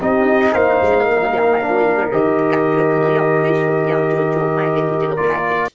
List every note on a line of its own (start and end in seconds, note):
0.00 0.54 C4
0.00 1.60 D#4
0.00 0.52 G4
0.00 0.53 D#5
0.52 0.80 A#3
0.52 1.05 C5
0.52 2.11 F5
0.81 1.07 G#3
1.05 2.11 A#3
1.05 5.68 A#4
1.60 2.11 D4
2.11 5.17 D#3
2.11 5.17 G4
2.11 5.16 D#5
5.16 5.68 A#3
5.16 5.68 F4
5.16 5.68 D5